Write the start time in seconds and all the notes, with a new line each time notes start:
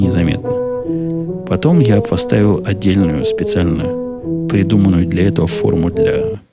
0.00 B2
0.44 B3
0.84 E3
1.26 F#3
1.70 G#3
1.90 A#3
2.11 B3
2.53 F#3
2.98 B3
3.19 A3
3.38 G#3
3.59 E3
3.80 B3
4.22 E3
5.49 G#3
5.94 A3